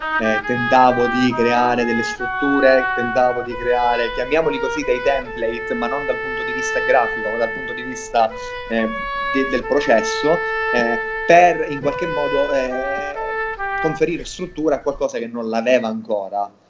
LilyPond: \new Staff \with { instrumentName = "oboe" } { \time 4/4 \tempo 4 = 137 dis'8 g'8 gis'4 g'4 dis'4 | gis'4 fis'2. | b'2 ais'4 b'4 | a'1~ |
a'2. b'4 | cis''2 a'2~ | a'2. b'4~ | b'4 g'4 a'4 g'4 | }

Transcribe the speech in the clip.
eh, tentavo di creare delle strutture, tentavo di creare, chiamiamoli così, dei template, ma non dal punto di vista grafico, ma dal punto di vista eh, di, del processo, eh, per in qualche modo eh, conferire struttura a qualcosa che non l'aveva ancora.